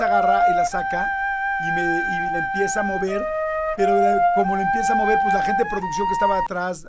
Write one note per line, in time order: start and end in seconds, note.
0.00 0.68 F5
0.71 3.07 G5
3.07 3.75 D#5
3.77 4.43 F5
4.43 5.62 G5
5.62 5.79 G#5
5.80 6.46 A#5